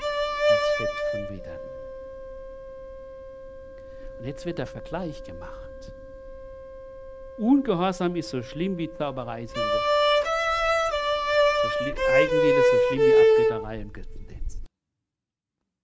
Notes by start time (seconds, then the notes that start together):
0.00 D5
1.36 C5
9.55 D5
10.25 E5
10.90 D5
11.96 C5
12.28 B4
12.95 A4